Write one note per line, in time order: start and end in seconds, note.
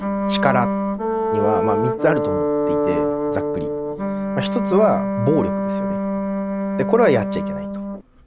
0.00 0.98 G3
0.98 1.96 A3
1.96 3.96 D3
3.97 7.97 G3